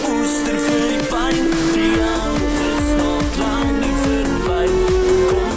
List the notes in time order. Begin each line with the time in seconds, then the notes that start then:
0.00 D4
1.11 E4
2.23 D4
3.34 C#4
4.40 F#4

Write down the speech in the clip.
booster voor die pijn. Die hand is nog lang niet voorbij. Kom,